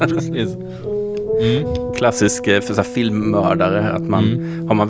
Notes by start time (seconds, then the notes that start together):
0.00 E3
0.41 F#3
0.84 G#3
1.26 A3
1.60 B3
3.22 E3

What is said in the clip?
Precis. Klassisk eh, för så här, filmmördare, att man, har man